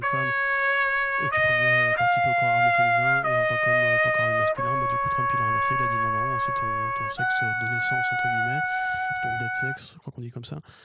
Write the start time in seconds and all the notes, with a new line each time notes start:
0.01 C#5
1.31 D#5
1.97 F5
3.23 D#5
4.57 C#5
7.17 F#5